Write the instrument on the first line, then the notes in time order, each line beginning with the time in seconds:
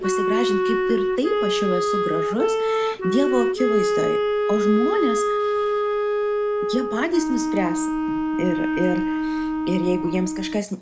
clarinet
0.00 F#4
1.21 G#4
2.36 A4
2.98 F#4
3.55 G#4
7.09 D#4